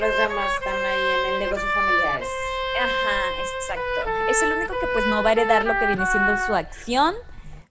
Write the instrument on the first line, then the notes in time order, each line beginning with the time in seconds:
oboe
0.00 C5
0.28 C#5
0.60 C5
1.56 D5
2.20 C5
3.75 B4
4.05 A4
4.71 B4
5.35 A4
5.64 G4
5.97 F#4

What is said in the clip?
los demás están ahí en el negocio familiar. Ajá, exacto. Es el único que pues no va a heredar lo que viene siendo su acción,